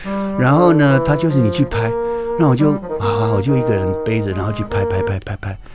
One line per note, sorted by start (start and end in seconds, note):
0.04 0.45 G3
0.45 0.86 D3
0.86 1.28 E3
1.28 1.70 F3
1.70 2.56 A#3
2.58 2.79 G3
2.82 2.88 F3
2.88 2.99 D#3
3.00 3.43 A#3
3.46 4.29 D#3
4.29 4.69 G#3
4.69 5.11 A#3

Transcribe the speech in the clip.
然后呢，它就是你去拍，那我就啊，我就一个人背着，然后去拍拍拍拍拍，